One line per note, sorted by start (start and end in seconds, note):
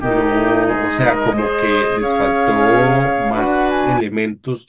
0.00 0.67 D#3
0.00 1.37 D#4
0.00 0.67 G4
0.00 2.01 D#5
0.67 2.00 G#3
0.67 1.01 G#4
1.01 1.35 A#4
1.37 3.33 G#4
1.37 2.00 C5
2.00 3.33 C#4
2.00 3.33 C#5
2.00 3.35 F5
3.33 4.00 D4
3.33 4.00 F#4
3.33 4.00 B4
3.33 3.68 F#5
3.70 4.00 G#5